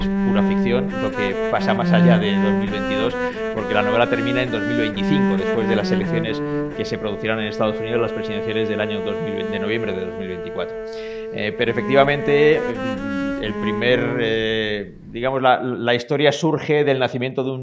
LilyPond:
\new Staff \with { instrumentName = "cello" } { \time 4/4 \tempo 4 = 134 g2 c'8 b8 a8 g8 | f4 g4 c'4 b8 a8 | b4 cis'4 d'4 g4 | a8 g8 fis8 e8 d4 a4~ |
a1~ | a1~ | a2 gis4 a4 | b8 c'8 cis'4 gis4 cis4 | }